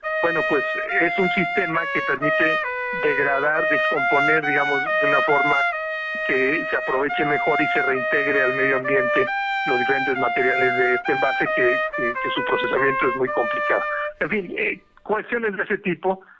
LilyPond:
\new Staff \with { instrumentName = "trumpet" } { \time 4/4 \tempo 4 = 136 dis''2 f''2 | cis''4 dis''4 b'2 | dis''4 f''4 fis''4 dis''4 | f''4 dis''2. |
f''2 dis''2 | d''4 g''2 f''4~ | f''4 g''4 dis''4 d''8 c''8 | b'4 c''4 d''2 | }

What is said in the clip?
Bueno, pues es un sistema que permite degradar, descomponer, digamos, de una forma que se aproveche mejor y se reintegre al medio ambiente los diferentes materiales de este envase que, su procesamiento es muy complicado. En fin, eh, cuestiones de ese tipo